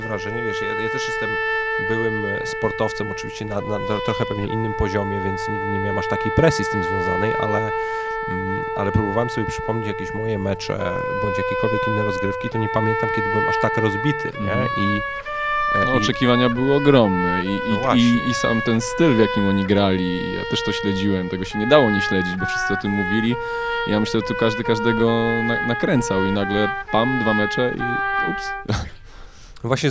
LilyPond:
\new Staff \with { instrumentName = "oboe" } { \time 4/4 \tempo 4 = 67 a'1 | b'4 a'2.~ | a'1 | b'2 a'2 |
cis''4 d''4 cis''8 b'8 a'8 b'8 | cis''4 b'4 ais'2 | gis'4 fis'8 gis'8 ais'4 b'8 ais'8 | gis'4 ais'8 g'8 gis'4 g'4 | }